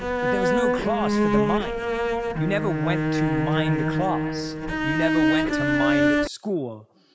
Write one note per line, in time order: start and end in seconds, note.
0.00 0.78 B3
0.83 1.61 G#3
1.61 2.35 A#3
2.35 4.68 D#3
4.68 5.46 D#4
5.49 6.27 D4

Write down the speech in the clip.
but there was no class for the mind. You never went to mind class. You never went to mind school.